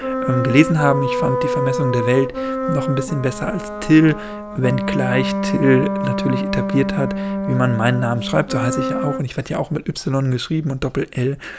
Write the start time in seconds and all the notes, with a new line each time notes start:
0.00 C4
0.75 B3
2.33 C4
3.07 G#3
4.60 G3
8.46 C4